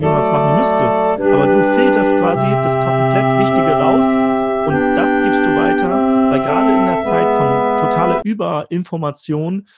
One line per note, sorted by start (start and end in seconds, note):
0.00 1.17 F#3
0.00 1.17 A3
0.00 1.18 A4
0.00 1.18 D5
1.17 2.34 G3
1.17 2.33 D4
1.17 6.44 G4
1.17 2.34 B4
2.33 3.50 C3
2.33 4.68 C4
2.33 4.69 E5
3.50 4.68 C4
4.69 5.87 B3
4.69 5.87 D4
4.69 5.87 G5
5.87 7.03 C4
5.87 8.22 E5
6.44 7.03 A4
7.03 8.21 G#3
7.03 8.21 B3
7.03 8.21 B4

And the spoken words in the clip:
wie man es machen müsste. Aber du filterst quasi das komplett Wichtige raus und das gibst du weiter, weil gerade in der Zeit von totaler Überinformation